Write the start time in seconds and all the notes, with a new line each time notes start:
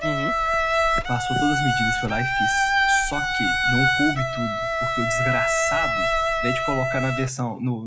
0.00 E5
1.04 F#5
2.09 G5
3.12 F#5
4.16 E5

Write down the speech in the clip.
Uhum. Passou todas as medidas, foi lá e fiz. Só que não coube tudo, porque o desgraçado, ao invés de colocar na versão, no,